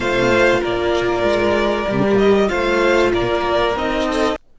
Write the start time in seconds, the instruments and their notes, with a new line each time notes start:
0.00 cello A3, viola F4, violin C5 F5
0.60 cello A#3, violin A#4 D5
1.23 cello G#3
1.87 cello G3, viola G4
2.17 violin D#5
2.48 cello A3, viola F4, violin C5 F5
3.13 cello A#3, violin A#4 D5
3.75 cello C4, viola D#4, violin D#5
4.06 violin A4